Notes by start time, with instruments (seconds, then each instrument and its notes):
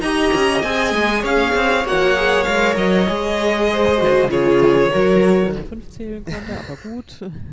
0.00 cello D#4, viola G4, violin D#5 A#5
0.33 cello C#4
0.62 cello C4, viola G#4, violin G#5
0.94 cello G#3
1.21 cello C#4, violin C#5 F5
1.54 cello C4
1.84 cello A#3, viola F#4, violin F#5
2.16 viola G#4
2.43 cello G#3, viola A#4, violin F5
2.76 cello F#3, violin D#5
3.07 cello G#3, viola G#4
3.72 violin C5
3.97 viola F#4
4.28 cello C#3, viola F4, violin G#4 C#5
4.91 cello F#3, viola F#4, violin A#4